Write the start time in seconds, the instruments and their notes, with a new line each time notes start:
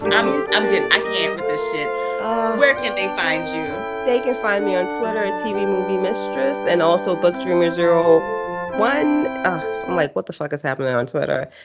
0.00 tuba G3, trombone A#3, horn D4, trumpet G4
0.22 tuba A3, trombone C4
0.45 tuba A#3, trombone D4, horn G4, trumpet D5
0.67 tuba A3
0.90 tuba G3, trombone G4, horn A#4
1.03 trumpet D#5
1.36 tuba A3, trombone F4, horn C5, trumpet F5
1.57 horn A#4
1.84 horn C5
2.28 tuba A#3, horn A#4, trumpet D5
2.73 tuba B3, horn D5, trumpet G5
2.98 trombone D4
3.21 tuba C4, trombone D#4, horn C5
3.42 horn A#4
3.67 tuba C#4, trombone E4, horn A4
4.57 tuba D4, trombone D4, trumpet F#5
5.02 tuba F#3, trumpet A5
5.49 tuba G3, horn B4, trumpet G5
7.32 tuba C4, trombone E4, horn C5
7.77 tuba F3, trombone F4, trumpet A5
8.04 tuba G3
8.25 tuba A3
8.45 tuba F3
8.68 tuba C4, trombone E4, trumpet G5
9.60 tuba A3
9.85 tuba C4, horn B4